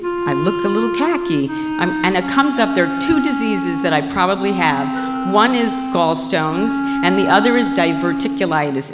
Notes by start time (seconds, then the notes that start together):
0.00 F4
1.44 D#4
2.16 C#4
4.34 C4
6.47 C#4